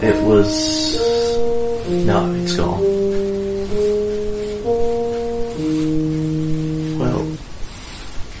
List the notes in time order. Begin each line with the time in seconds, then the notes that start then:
0.01 D#4
0.93 A#3
1.85 F3
2.76 G3
3.69 G#3
4.64 A#3
5.54 D#3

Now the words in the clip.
It was no, it's gone. Well,